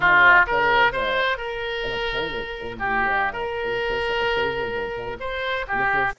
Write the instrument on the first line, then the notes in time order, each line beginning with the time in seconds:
oboe
0.00 F4
0.46 A#4
0.92 C5
1.37 A#4
2.79 G4
3.32 A#4
5.19 C5
5.67 G4